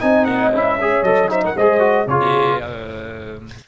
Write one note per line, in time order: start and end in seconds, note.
0.00 0.53 C4
0.00 0.52 D#4
0.00 0.78 D#5
0.00 0.24 G#5
0.24 0.51 F#5
0.52 1.02 C#4
0.52 0.79 E4
0.52 1.03 E5
0.80 1.05 G#4
0.80 1.30 C#5
1.02 1.54 F#3
1.02 1.28 A4
1.02 1.29 D#5
1.28 1.55 D#4
1.28 1.43 C5
1.28 1.44 E5
1.44 1.56 A#4
1.44 1.57 F#5
1.56 2.06 G#3
1.56 1.79 G#4
1.56 2.08 C5
1.56 2.08 D#5
1.79 2.05 F#4
2.06 2.58 C#3
2.06 2.62 F4
2.06 2.62 G#4
2.06 2.60 C#5